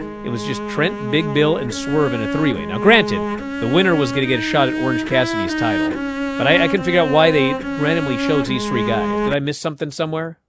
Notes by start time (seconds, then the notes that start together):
0.00 G#3
1.71 C#4
2.55 G#3
3.38 C#4
4.23 D#4
5.09 E4
5.48 D#4
5.94 C#4
6.77 C4
7.62 C#4
8.47 G#3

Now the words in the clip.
It was just Trent, Big Bill, and Swerve in a three way. Now, granted, the winner was going to get a shot at Orange Cassidy's title, but I, I couldn't figure out why they randomly chose these three guys. Did I miss something somewhere?